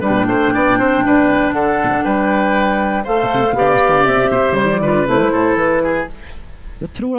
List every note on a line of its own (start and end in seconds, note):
0.00 0.26 G3
0.00 3.03 D4
0.00 0.25 B4
0.00 1.53 G5
0.26 0.51 A3
0.26 0.53 C5
0.54 0.77 B3
0.54 0.78 D5
0.77 1.03 C4
0.77 1.03 C5
1.05 1.52 D4
1.05 1.54 B4
1.52 2.02 D3
1.52 2.04 A4
1.52 2.03 F#5
2.03 3.06 G3
2.03 3.03 B4
2.03 3.04 G5
3.03 3.53 A3
3.03 3.55 A4
3.03 3.54 C5
3.03 4.05 F5
3.53 4.03 B3
3.53 4.81 G4
3.53 4.30 D5
4.05 4.53 C4
4.05 4.55 E5
4.30 4.81 C5
4.53 5.03 G3
4.53 5.07 D5
4.82 5.06 F4
4.82 5.32 B4
5.06 5.32 A3
5.06 6.07 E4
5.06 5.56 C5
5.32 5.55 A2
5.32 5.82 A4
5.55 6.06 E3
5.55 6.07 B4
5.83 6.08 G#4